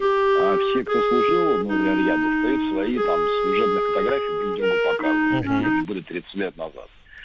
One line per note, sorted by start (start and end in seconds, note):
0.00 0.82 G4
0.85 1.66 G#4
1.66 2.91 D#4
2.94 4.59 G#4
4.59 4.99 A#4
4.99 5.41 D#4
5.42 5.61 C#4
5.61 5.82 D#4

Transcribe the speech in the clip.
а, все, кто служил, ну, например, я, достают свои там служебные фотографии, друг другу показывают, Мгм. какие были 30 лет назад.